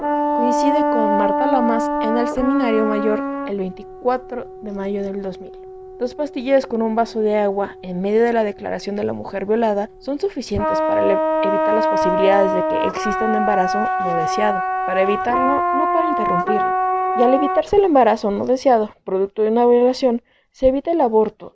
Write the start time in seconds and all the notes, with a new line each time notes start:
0.00 D4
2.35 C#4
3.52 F#4
10.57 D#4
12.93 F#4
15.32 F4
16.46 F#4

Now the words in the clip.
coincide con Marta Lamas en el Seminario Mayor el 24 de mayo del 2000. Dos pastillas con un vaso de agua en medio de la declaración de la mujer violada son suficientes para evitar las posibilidades de que exista un embarazo no deseado, para evitarlo, no para interrumpirlo. Y al evitarse el embarazo no deseado, producto de una violación, se evita el aborto